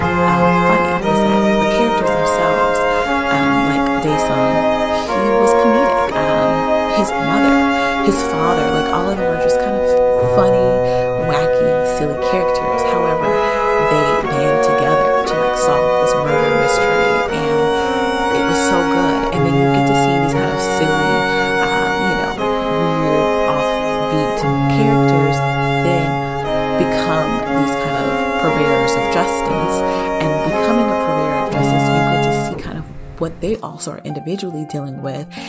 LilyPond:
<<
  \new Staff \with { instrumentName = "violin" } { \time 4/4 \tempo 4 = 59 c''4 dis''4 f''2 | dis''4 cis''4 dis''4 f''4 | fis''4 dis''2.~ | dis''4 e''4 cis''4 dis''4 |
f''4 fis''2 f''4 | fis''2 dis''2 | f''2 dis''4 f''4~ | f''4 dis''2 f''4 | }
  \new Staff \with { instrumentName = "flute" } { \time 4/4 gis'4 ais'4 c''4 gis'4~ | gis'4 ais'4 gis'2 | fis'1 | b'2 cis''4 b'4~ |
b'4 ais'2 gis'4 | ais'2 gis'2~ | gis'1 | ais'2 gis'2 | }
  \new Staff \with { instrumentName = "trombone" } { \time 4/4 f'4 dis'2 cis'4 | dis'4 f'4 dis'4 cis'4~ | cis'4 b2. | fis'4 gis'4 fis'2 |
gis'4 cis'2.~ | cis'2 c'2 | cis'2 dis'4 cis'4~ | cis'2 c'4 gis4 | }
  \new Staff \with { instrumentName = "double bass" } { \time 4/4 f4 g4 gis4 cis'4 | c'4 ais4 c'4 cis'4 | ais4 b4 b,4 b4~ | b8 ais8 gis4 ais4 b4 |
ais8 gis8 ais8 c'8 cis'4 cis4 | fis2 gis2 | cis2 c'4 cis'8 c'8 | ais8 gis8 fis4 gis4 cis4 | }
>>